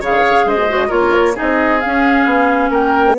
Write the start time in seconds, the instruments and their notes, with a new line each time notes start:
0.00 bassoon C#3, clarinet G#4, oboe C#5, flute F5
0.45 bassoon G#3, oboe C5, flute D#5
0.69 clarinet F#4
0.87 bassoon A#3, clarinet F4, oboe A#4, flute C#5
1.34 clarinet D#4, oboe G#4, flute D#5
1.41 bassoon C4
1.80 clarinet C#4, bassoon C#4, flute F5
2.25 bassoon B3
2.69 bassoon A#3, oboe A#4, flute G5